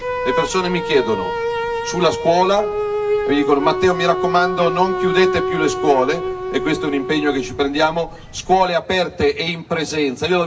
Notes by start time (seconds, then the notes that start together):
0.00 B4
0.49 A#4
2.57 G#4
3.58 F#4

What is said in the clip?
le persone mi chiedono sulla scuola? E mi dicono Matteo mi raccomando non chiudete più le scuole. E questo è un impegno che ci prendiamo, scuole aperte e in presenza, io l'ho